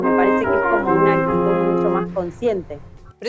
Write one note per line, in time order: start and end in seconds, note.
0.00 0.43 C4
0.00 0.43 D#4
0.00 0.41 G#4
0.00 0.43 C5
0.43 0.86 C#4
0.43 0.62 E4
0.43 0.65 G4
0.43 0.84 A#4
0.62 0.81 F4
0.68 0.86 F4
0.81 1.27 E3
0.81 2.05 C4
0.81 1.24 G4
0.81 1.27 C5
1.24 2.11 F3
1.24 2.07 F4
1.24 2.10 G#4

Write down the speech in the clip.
me parece que es como una actitud mucho más consciente. Pero